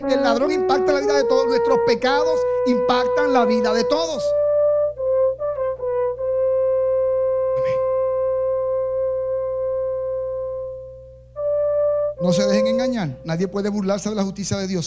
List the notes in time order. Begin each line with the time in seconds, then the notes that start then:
0.00 C#4
0.41 F#4
1.00 G#4
1.19 A#4
2.00 B4
4.14 D5
4.96 C5
5.38 D5
5.56 C5
5.78 B4
6.17 C5
11.35 D5
12.17 C5